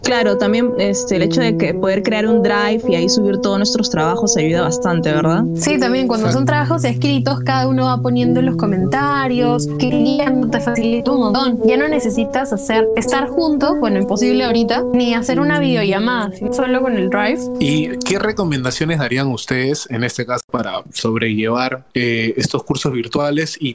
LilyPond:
\new Staff \with { instrumentName = "tuba" } { \time 4/4 \tempo 4 = 106 b2 e4 fis4 | ais4 b2 ais4 | b4 e4 fis4 b,4~ | b,2~ b,8 e4 cis8~ |
cis8 d4 d'4 cis'4 b8~ | b8 a8 b8 cis'4 a8 b8 cis'8 | d'8 b8 gis8 ais8 b4 e4 | fis4 b2. | }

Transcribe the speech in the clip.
Claro, también este, el hecho de que poder crear un drive y ahí subir todos nuestros trabajos ayuda bastante, ¿verdad? Sí, también cuando son trabajos escritos, cada uno va poniendo en los comentarios, escribiendo, te facilita un montón. Ya no necesitas hacer, estar juntos, bueno, imposible ahorita, ni hacer una videollamada, sino solo con el drive. ¿Y qué recomendaciones darían ustedes en este caso para sobrellevar eh, estos cursos virtuales y